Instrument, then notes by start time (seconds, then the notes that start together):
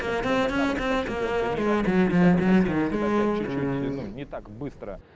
cello
0.00 A#3
0.23 C4
0.49 C#4
0.79 C4
1.07 A#3
1.57 G#3
1.86 F#3
2.11 F3
2.39 F#3
2.66 D#3
2.91 G#3
3.46 C#3